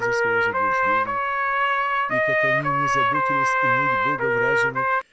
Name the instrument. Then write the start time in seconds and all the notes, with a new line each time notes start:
trumpet
0.00 A#4
0.53 C5
1.06 C#5
2.09 D#5
2.63 C#5
3.13 C5
4.19 A#4
4.75 C5